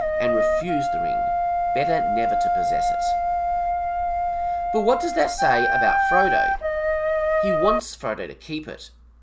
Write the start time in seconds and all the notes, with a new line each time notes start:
0.00 D#5
0.60 F5
5.37 G5
6.60 D#5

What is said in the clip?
and refuse the ring. Better never to possess it. But what does that say about Frodo? He wants Frodo to keep it.